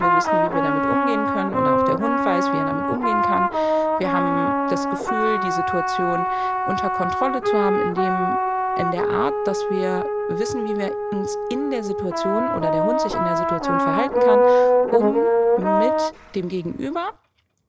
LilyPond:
\new Staff \with { instrumentName = "trombone" } { \time 4/4 \tempo 4 = 119 f'8 dis'8 cis'2 c'4 | cis'2 f'4 dis'4 | cis'2 fis'2~ | fis'2~ fis'8. gis'4 fis'16~ |
fis'4.~ fis'16 gis'2~ gis'16~ | gis'1 | e'4 dis'4 e'4 cis'4 | b4. ais16 gis16 ais4 dis'4 | }